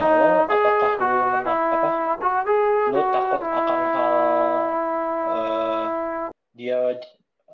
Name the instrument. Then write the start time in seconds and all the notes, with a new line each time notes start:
trombone
0.00 D#4
0.49 G#4
1.00 F#4
1.45 E4
2.21 F#4
2.45 G#4
2.94 F#4
3.41 E4